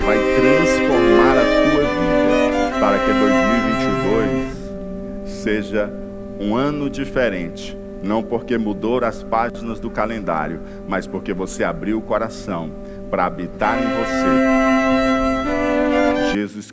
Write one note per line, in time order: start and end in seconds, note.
0.00 1.81 C4
0.00 0.92 D#4
0.00 0.90 G4
0.00 0.90 C5
0.90 1.34 F4
0.90 1.81 G#4
0.90 2.26 D5
1.34 1.80 D#4
1.80 2.70 B3
1.80 2.71 D4
1.80 16.35 G4
2.28 2.51 D#5
2.51 2.72 F5
2.70 3.61 C4
2.70 4.53 C4
2.70 4.53 E5
3.63 4.52 C3
4.52 13.61 G3
4.52 13.62 B3
4.52 13.62 D5
13.63 15.45 C4
13.63 15.44 C4
13.63 15.90 E5
15.44 16.35 B3
15.44 16.34 D4
15.90 16.13 F5
16.15 16.35 G5